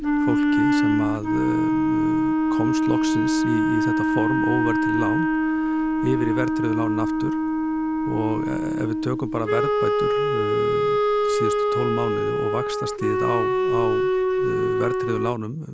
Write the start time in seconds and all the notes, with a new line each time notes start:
0.00 D4
1.20 D#4
9.44 G#4
12.98 F#4